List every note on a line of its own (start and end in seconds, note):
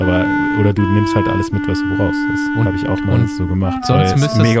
0.00 0.74 D4
0.76 1.49 E4
1.49 3.58 D4
3.61 3.79 C4
3.79 4.17 B3
4.18 4.56 A3